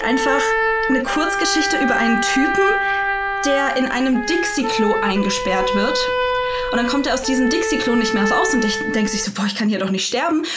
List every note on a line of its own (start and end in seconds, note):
0.00 1.03 A4
1.04 4.12 G4
4.12 4.61 G#4
4.61 5.13 A4
5.15 7.22 B4
7.22 9.27 A4